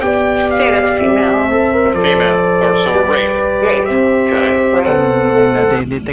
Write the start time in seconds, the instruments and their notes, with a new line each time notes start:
0.00 tuba B3, trombone G4, horn D5, trumpet G5
0.50 trumpet F5
0.98 tuba C4, trumpet E5
1.48 trombone A4, horn C5
1.72 trombone A#4
1.93 tuba F3, trombone A4, trumpet D5
2.91 tuba G3, trombone G4, horn B4
3.84 tuba C4, horn C5, trumpet E5
4.84 tuba B3, trombone A4, trumpet F#5
5.31 tuba A3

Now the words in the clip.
would say that's female. A female, or so a rape. Rape. Okay. Rape. Mm, may nadedetect